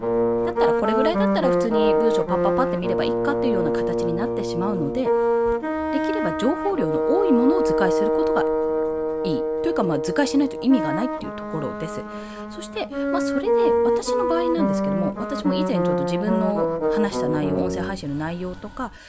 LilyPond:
\new Staff \with { instrumentName = "bassoon" } { \time 4/4 \tempo 4 = 107 ais,4 ais8 a8 g8 f8 dis4 | f4 ais,2.~ | ais,4 ais4 dis'2 | dis1~ |
dis2. dis'4 | gis2. cis'4 | ais4 b4 g4 gis8 fis8 | f4 fis8 e8 dis8 b,8 fis,4 | }